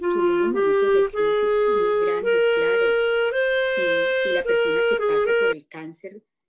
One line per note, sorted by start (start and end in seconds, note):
0.00 0.53 F4
0.53 1.08 G4
1.13 2.22 G#4
2.22 3.32 A#4
3.32 4.43 C5
4.44 4.98 A#4
4.98 5.25 G#4
5.25 5.53 A#4